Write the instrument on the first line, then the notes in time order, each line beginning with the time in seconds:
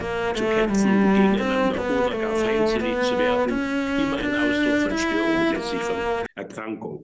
cello
0.00 A#3
0.35 A3
0.68 G3
1.38 C4
1.77 B3
2.12 A3
2.80 B3
3.49 C#4
4.21 D4
4.90 E4
5.55 A#3